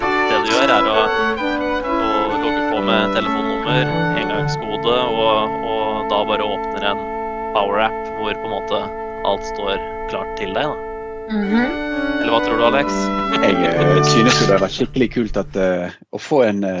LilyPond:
<<
  \new Staff \with { instrumentName = "oboe" } { \time 4/4 \tempo 4 = 131 d''4 e''4 fis''4 g''8 fis''8 | e''4 fis''4 e''2 | fis''2 e''2~ | e''1~ |
e''1~ | e''1~ | e''4 fis''2. | e''2 d''2 | }
  \new Staff \with { instrumentName = "flute" } { \time 4/4 a'4. b'8 cis''4 b'4~ | b'8 a'4. b'4 a'4~ | a'1~ | a'1~ |
a'1~ | a'1~ | a'2. b'4~ | b'4 a'8 g'8 fis'2 | }
  \new Staff \with { instrumentName = "saxophone" } { \time 4/4 fis'4 e'4 a'4 d'4 | e'4 d'2 cis'4 | d'2 cis'2~ | cis'1~ |
cis'1~ | cis'1~ | cis'4 d'2.~ | d'4 cis'4 a2 | }
  \new Staff \with { instrumentName = "double bass" } { \time 4/4 d'4 cis'4 b8 a8 b4 | cis'4 d'4 g4 a4 | d8 e8 fis8 d8 a2~ | a1~ |
a1~ | a1~ | a4 d'4 cis'4 b8 a8 | g4 a4 d2 | }
>>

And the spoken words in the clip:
det du gjør, er å å logge på med telefonnummer, engangskode, og, og da bare åpner en Power-app hvor på en måte alt står klart til deg. da. Mm -hmm. Eller hva tror du, Alex? jeg uh, synes jo det har vært skikkelig kult at, uh, å få en uh,